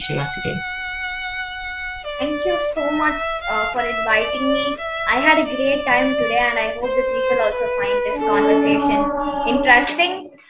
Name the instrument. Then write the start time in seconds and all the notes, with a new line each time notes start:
violin
0.00 F#5
2.04 D5
2.76 E5
3.41 F5
3.77 E5
4.09 D5
4.77 E5
5.44 D5
6.83 C5
7.50 B4
8.19 A4